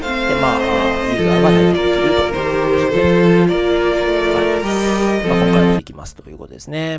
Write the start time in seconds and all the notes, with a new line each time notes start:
0.00 A3 C4 C5 F5
0.59 D#5
1.16 F3 F4 A4
1.74 A#3 A#4 D5
2.32 D#3 G4 C5
2.89 F3 F4 A4
3.47 A#3 A#4 D5
4.06 A3
4.62 G3 G4 D#5
5.23 F3 C4 A4